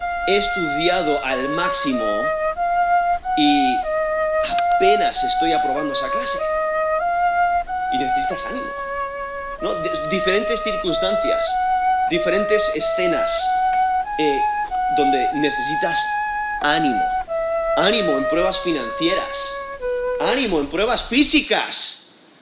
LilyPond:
\new Staff \with { instrumentName = "flute" } { \time 4/4 \tempo 4 = 94 f''2 cis''4 dis''4 | f''4 fis''4 dis''4 f''4 | fis''4 cis''4 dis''4 f''4 | fis''4 cis''2 dis''4~ |
dis''4 e''4 fis''4 dis''4 | e''4 fis''4 gis''4 fis''4 | gis''2 fis''4 e''4 | dis''4 cis''2 b'4 | }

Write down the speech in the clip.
he estudiado al máximo y apenas estoy aprobando esa clase? Y necesitas ánimo. ¿no? diferentes circunstancias, diferentes escenas. Eh, donde necesitas ánimo. Ánimo en pruebas financieras. Ánimo en pruebas físicas.